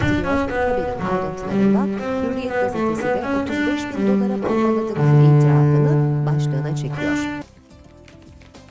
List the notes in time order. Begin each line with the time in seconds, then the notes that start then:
0.00 D4
0.23 C#4
0.49 B3
0.99 F#3
1.49 G3
1.99 C4
2.48 B3
2.73 A3
3.00 B3
3.22 C#4
3.48 D4
3.94 G3
4.48 A3
4.96 D3
6.96 D4